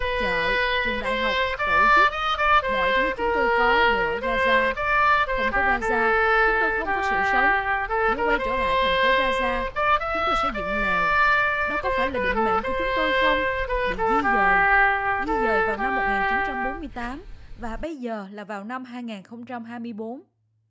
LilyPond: \new Staff \with { instrumentName = "oboe" } { \time 4/4 \tempo 4 = 114 b'2 c''4 d''4 | dis''8 d''8 c''4 ais'2 | c''4 d''4 c''8 g'8 a'4~ | a'4 g'2 a'8 ais'8 |
c''2~ c''8 d''8 e''4 | d''2~ d''8 c''8 b'8 a'8 | c''2 b'8 a'8 g'4~ | g'4 a'4 g'2 | }